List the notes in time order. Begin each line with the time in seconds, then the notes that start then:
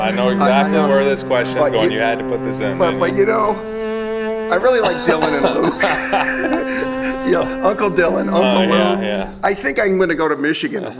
0.00 G3
1.14 C3
3.45 A3
4.61 B3
5.75 C4
8.06 G3